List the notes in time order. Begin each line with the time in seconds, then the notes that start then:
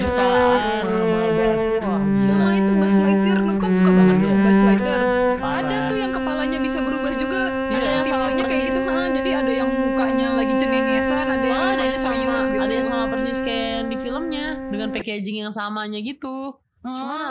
0.00 B3
0.61 A3
1.82 G3
3.60 F#3
4.19 G3
4.78 B3
5.39 C4